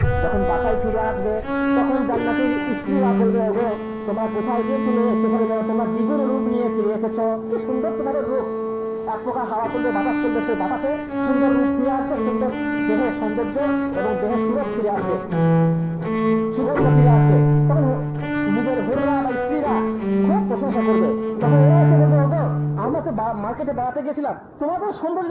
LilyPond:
\new Staff \with { instrumentName = "double bass" } { \time 4/4 \tempo 4 = 84 b2 cis'4 d'4 | g4 a2.~ | a1~ | a4. d'2 cis'8~ |
cis'4 a8 d'4. cis'8 b8 | a8 gis8 fis8 e4 a4 d8~ | d4. d'4 cis'8 b8 a8 | g4 a4 d2 | }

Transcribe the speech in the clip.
যখন বাসায় ফিরে আসবে, তখন জান্নাতির স্ত্রীরা বলবে, ওগো, তোমরা কোথায় গিয়েছিলে? সেখানে যেন তোমরা দ্বিগুণ রূপ নিয়ে ফিরে এসেছ। কি সুন্দর তোমাদের রূপ। এক প্রকার হাওয়া চলবে, বাতাস চলবে সেই বাতাসে। সুন্দর রূপ ফিরে আসবে, সুন্দর দেহে সৌন্দর্য এবং দেহের সুরভ ফিরে আসবে। সুগন্ধ ফিরে আসবে। তখন নিজের হুররা বা স্ত্রীরা খুব প্রশংসা করবে। তখন ওরা এসে বলবে, ওগো, আমরা তো মার্কেটে বেড়াতে গেছিলাম। তোমাদের সৌন্দর্য